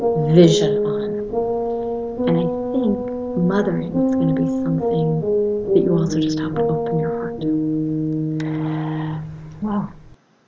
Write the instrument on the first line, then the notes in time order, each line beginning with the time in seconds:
tuba
0.00 A#3
0.41 G#3
1.32 A#3
2.17 B3
3.93 C4
4.79 A#3
5.21 G#3
5.66 G3
6.08 D#3
6.54 A#3
7.38 D#3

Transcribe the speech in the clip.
vision on. And I think mothering is going to be something that you also just have to open your heart to. Wow.